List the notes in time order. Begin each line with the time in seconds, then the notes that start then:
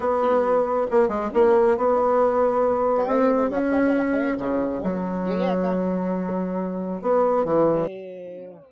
0.00 B3
0.90 A#3
1.08 G#3
1.33 A#3
1.77 B3
3.07 C4
3.50 C#4
4.38 C#3
4.83 F#3
7.01 B3
7.45 E3